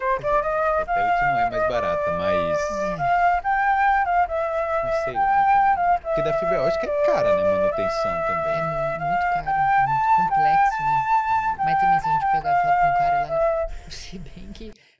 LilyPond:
\new Staff \with { instrumentName = "flute" } { \time 4/4 \tempo 4 = 140 c''8 d''8 dis''4 f''4. dis''8 | d''2. f''4 | g''4. f''8 e''2 | g''4. f''8 e''2 |
d''2 e''2~ | e''4 f''4 g''4 a''4 | g''4 a''2 g''4 | a''8 g''8 f''2 e''4 | }